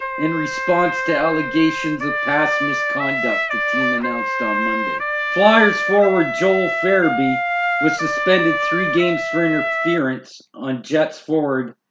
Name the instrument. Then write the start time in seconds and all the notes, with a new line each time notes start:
trumpet
0.00 C5
2.00 D5
3.00 E5
3.49 D5
4.03 C5
4.99 D5
6.01 E5
7.01 F5
7.98 D5
8.98 E5